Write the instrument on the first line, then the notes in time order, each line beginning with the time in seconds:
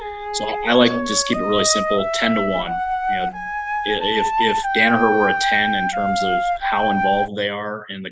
flute
0.00 G#4
0.67 C#5
1.32 D#5
1.97 E5
2.64 F#5
3.32 G#5
3.99 A5
4.62 G5
5.92 F5
6.60 G5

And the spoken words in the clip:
So I like to just keep it really simple, 10 to 1. You know, if if Danaher were a 10 in terms of how involved they are in the